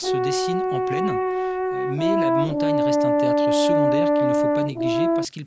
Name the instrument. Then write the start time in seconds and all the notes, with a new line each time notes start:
horn
0.02 F#4
1.97 E4
2.49 D4
4.75 E4